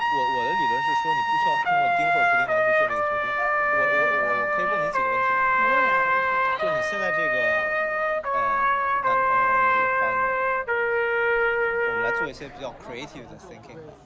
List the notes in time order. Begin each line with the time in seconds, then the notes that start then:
0.00 A#5
1.65 F5
2.47 D#5
2.88 D5
4.93 C5
6.58 D#5
8.23 C#5
9.03 C5
10.67 A#4